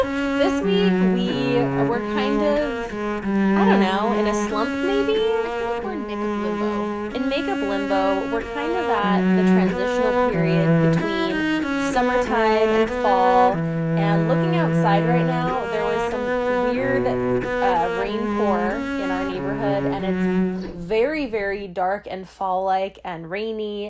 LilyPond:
\new Staff \with { instrumentName = "cello" } { \time 4/4 \tempo 4 = 93 cis'4 fis4 cis4 gis4 | ais8 gis8 g4 gis4 cis'4 | ais4 gis2 cis'4~ | cis'4 ais4 fis4 b4 |
e4 e'8 dis'8 cis'8 b8 a4 | b4 e2. | ais4 b4 b,4 b8 ais8 | gis4 cis'4 cis4 fis4 | }